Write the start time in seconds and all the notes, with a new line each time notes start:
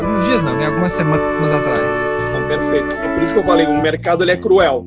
0.00 G#3 E4 B4 D5
0.40 A3 A4 C#5
0.88 D3 F#4 D5
2.54 D4
2.95 C#4 E4 E5
3.41 D4 F#5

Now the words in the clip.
Alguns dias não, né? Algumas semanas atrás. Então, perfeito. É por isso que eu falei, o mercado ele é cruel.